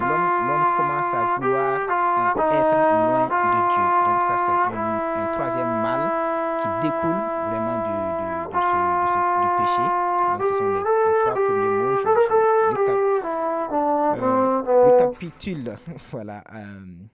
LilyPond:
\new Staff \with { instrumentName = "trombone" } { \time 4/4 \tempo 4 = 127 f'2. g'4 | f'4 dis'2 f'4~ | f'2 e'2~ | e'1~ |
e'2 f'2~ | f'2 g'4 a'4 | g'4. a'16 ais'16 a'4 g'4 | e'4 d'4 c'4 b4 | }